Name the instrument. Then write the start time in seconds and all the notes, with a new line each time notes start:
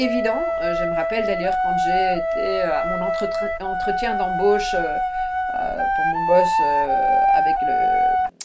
flute
0.00 E5
1.43 F#5
2.14 E5
3.61 F#5
5.77 G5
6.13 A5
6.86 G5
7.55 F#5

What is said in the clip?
évident, euh, je me rappelle d'ailleurs quand j'ai été euh, à mon entretien d'embauche pour mon boss avec le,